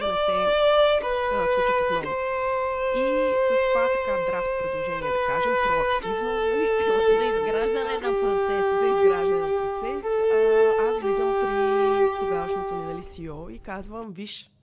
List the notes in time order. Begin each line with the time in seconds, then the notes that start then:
0.00 D5
1.02 B4
2.04 C5
5.01 B4
6.01 A4
8.02 G4
10.02 A4
11.01 G4